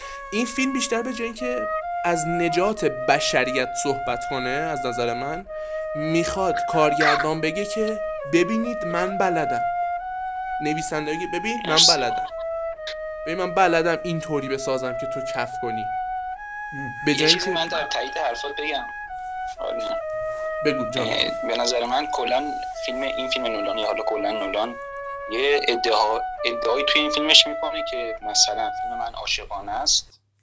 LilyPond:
\new Staff \with { instrumentName = "flute" } { \time 4/4 \tempo 4 = 66 cis''4. dis''8 f''4 dis''4 | f''2 dis''4 f''4 | dis''4 cis''8 dis''8 f''4 fis''4 | gis''4 fis''8 e''8 dis''2 |
e''4 fis''4 gis''2~ | gis''4 fis''8 e''8 dis''4 e''4 | fis''4 e''2 cis''4 | fis''4 d''4 e''4 fis''4 | }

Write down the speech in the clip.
این فیلم بیشتر به جای که از نجات بشریت صحبت کنه از نظر من می‌خواد کارگردان بگه که ببینید من بلدم. نویسنده بگه ببین من بلدم. ببین من بلدم اینطوری بسازم که تو کف کنی. به جایی که من در تایید حرفات بگم. آره. بگو جان. به نظر من کلا فیلم این فیلم نولان یا حالا کلا نولان یه ادعا ادعایی توی این فیلمش می‌کنه که مثلا فیلم من عاشقانه است